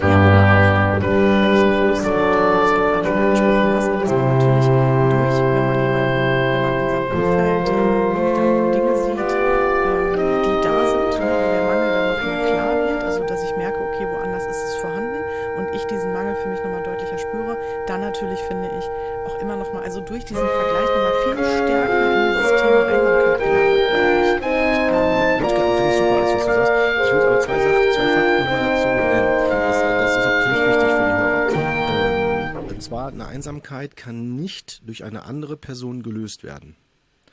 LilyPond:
<<
  \new Staff \with { instrumentName = "oboe" } { \time 4/4 \tempo 4 = 59 g'4 b'4 d''4 b'4 | c''1~ | c''4 d''4 dis''4 f''4~ | f''4 g''2.~ |
g''1 | dis''4 f''2 g''4 | gis''8 a''8 ais''4 f''4 g''4~ | g''4 f''2 g''4 | }
  \new Staff \with { instrumentName = "horn" } { \time 4/4 d'4 g'4 a'4 g'4~ | g'2. a'8 ais'8 | c''4 g'2 c''4 | ais'1~ |
ais'1 | c''4 gis'4 cis''8 c''8 ais'4 | c''4 d''4. c''8 ais'4 | c''2 ais'2 | }
  \new Staff \with { instrumentName = "horn" } { \time 4/4 b4 d'2. | e'2. f'4~ | f'2 dis'2 | d'4 dis'2.~ |
dis'1~ | dis'4 cis'8 f'8 ais'8 gis'8 g'8 f'8 | dis'4 f'4 ais'8 gis'8 g'8 f'8 | dis'2 d'4 ais4 | }
  \new Staff \with { instrumentName = "double bass" } { \time 4/4 g,4 g4 fis4 g4 | c2. f8 g8 | a4 b4 c'8 ais8 gis4 | ais4 dis2.~ |
dis1 | gis4 cis'8 c'8 ais4 dis'8 d'8 | c'4 ais2 dis'8 d'8 | c'8 ais8 gis4 ais4 dis4 | }
>>